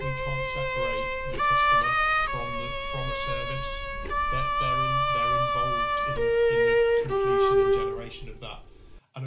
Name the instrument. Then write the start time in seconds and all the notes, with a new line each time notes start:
viola
0.00 C5
1.37 D5
1.82 D#5
2.27 C#5
4.09 D5
6.16 A#4
7.09 G4